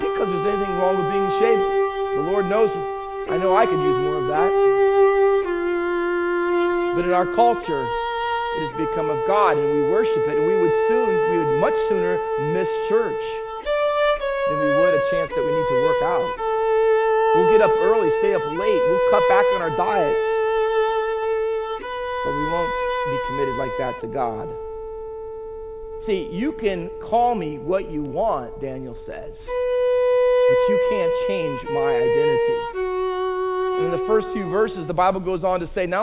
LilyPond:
\new Staff \with { instrumentName = "violin" } { \time 4/4 \tempo 4 = 55 g'2. fis'4 | g'4 f'2 ais'4 | a'1~ | a'8 d''8 cis''4 b'4 a'4~ |
a'4 b'4 a'2 | b'2 a'2~ | a'2. b'4~ | b'4 ais'4 fis'2 | }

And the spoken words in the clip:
because there's anything wrong with being in shape. The Lord knows I know I could use more of that. But in our culture, it has become of God, and we worship it, and we would soon, we would much sooner miss church than we would a chance that we need to work out. We'll get up early, stay up late, we'll cut back on our diets, but we won't be committed like that to God. See, you can call me what you want, Daniel says, but you can't change my identity. And in the first few verses, the Bible goes on to say not